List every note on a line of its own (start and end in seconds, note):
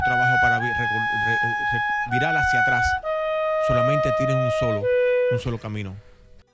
0.00 0.59 F#5
0.59 2.09 G#5
2.09 2.99 F#5
3.02 4.80 D#5
4.80 5.40 B4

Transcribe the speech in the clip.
trabajo para virar hacia atrás. Solamente tienes un solo, un solo camino.